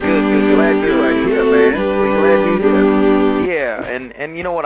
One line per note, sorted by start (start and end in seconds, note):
0.00 0.89 G3
0.00 0.87 B3
0.00 0.86 D4
0.00 1.30 G4
0.86 1.73 A3
0.86 1.74 C4
0.86 1.29 E4
1.30 1.74 F#4
1.30 1.72 A4
1.72 3.46 G3
1.72 2.61 D4
1.72 2.60 G4
1.72 2.59 B4
2.59 3.46 B3
2.59 3.46 D4
2.59 3.46 G4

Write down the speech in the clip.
Good, good, good. glad good, you are here, man. We glad you're here. Yeah, and and you know what?